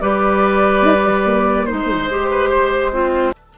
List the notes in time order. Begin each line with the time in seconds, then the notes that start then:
0.00 G3 G4 B4 D5
1.65 D#4 C5
1.72 G#3
2.09 G4
2.30 B4
2.49 C5
2.92 C4 F4